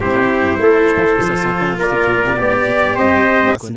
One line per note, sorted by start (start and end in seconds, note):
0.00 0.59 C4
0.00 1.19 E4
0.00 0.59 G4
0.00 1.79 C5
0.59 1.18 A3
0.59 1.78 A4
1.19 1.78 F3
1.19 2.36 F4
1.78 2.37 A#3
1.78 2.38 A#4
1.78 2.97 D5
2.36 2.97 B3
2.36 3.55 G4
2.36 2.95 D5
2.95 3.55 C4
2.95 3.54 C5
2.95 3.55 D#5